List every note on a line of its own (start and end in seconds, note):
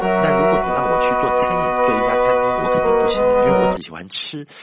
0.00 0.63 F#3
0.00 3.12 F#4
0.00 0.61 A#4
0.00 0.65 E5
0.61 2.82 B3
0.61 3.42 B4
0.61 3.77 D#5
2.82 3.13 A#3
3.13 3.45 G#3
3.13 3.75 B3
3.43 3.77 F#3
3.43 3.74 A#4